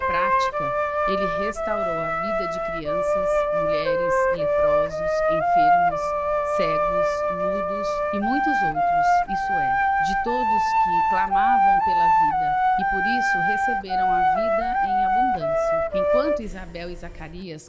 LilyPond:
\new Staff \with { instrumentName = "flute" } { \time 4/4 \tempo 4 = 117 c''4 d''2 e''4~ | e''4. d''2 c''8~ | c''8 d''4 dis''4 f''4 d''8~ | d''1 |
g''4 f''4 g''2 | a''2 g''4 a''4 | fis''4 g''2 fis''4 | e''8 fis''16 g''16 fis''4 e''4 d''4 | }